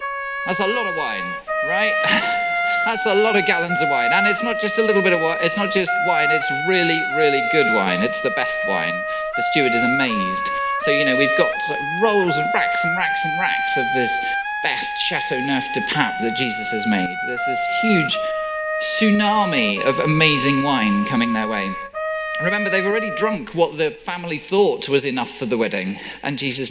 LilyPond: \new Staff \with { instrumentName = "trumpet" } { \time 4/4 \tempo 4 = 82 cis''2 dis''4 f''4 | fis''4 f''4 dis''2 | f''8. fis''4 f''4 dis''4~ dis''16~ | dis''8. f''4 cis''4 dis''4 gis''16~ |
gis''8. f''4 g''2 gis''16~ | gis''4.~ gis''16 fis''2 f''16~ | f''8. dis''2~ dis''16 cis''4~ | cis''2 dis''2 | }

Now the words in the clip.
that's a lot of wine, right? That's a lot of gallons of wine. And it's not just a little bit of wine, it's not just wine, it's really, really good wine. It's the best wine. The steward is amazed. So, you know, we've got like rolls and racks and racks and racks of this best Chateauneuf-du-Pape that Jesus has made. There's this huge tsunami of amazing wine coming their way. Remember, they've already drunk what the family thought was enough for the wedding, and Jesus